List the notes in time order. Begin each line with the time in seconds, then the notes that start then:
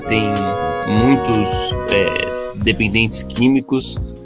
0.00 C#4 G#4 C#5 F5
0.43 B3
0.84 A#3 F#4 F#5
1.69 B3 B4 D#5